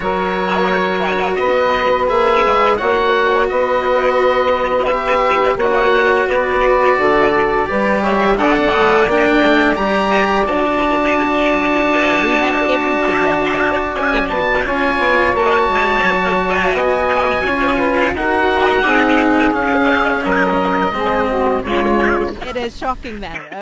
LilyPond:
<<
  \new Staff \with { instrumentName = "oboe" } { \time 4/4 \tempo 4 = 86 cis''2 dis''4 e''4 | fis''4 dis''2 e''4 | fis''4 d''2~ d''8 e''8 | fis''4 g''4 ais''4 a''4~ |
a''1 | gis''8 a''8 gis''4 a''2 | gis''2 fis''2 | f''4 dis''2 cis''4 | }
  \new Staff \with { instrumentName = "saxophone" } { \time 4/4 ais'2 b'2 | cis''4 b'2. | cis''4 b'4 a'4 b'8 cis''8 | d''1~ |
d''1~ | d''4 cis''2. | dis''4 cis''8 b'8 ais'4 gis'4~ | gis'4 ais'4 gis'8 fis'8 f'4 | }
  \new Staff \with { instrumentName = "cello" } { \time 4/4 fis'2. gis'4 | fis'2. g'4 | fis'2. g'4 | a'4 d'4 g'4 fis'4~ |
fis'1~ | fis'4 f'4 fis'2~ | fis'4 f'4 fis'4 dis'4 | cis'2 c'4 gis4 | }
  \new Staff \with { instrumentName = "bassoon" } { \time 4/4 fis2 b4 ais8 gis8 | ais4 b2. | ais4 b4 d4 g4 | d'8 a8 ais8 a8 g4 d'4~ |
d'1 | cis'8 b8 cis'8 b8 ais8 gis8 fis4 | b4 cis'4 dis'4 c'4 | cis'4 fis4 gis4 cis4 | }
>>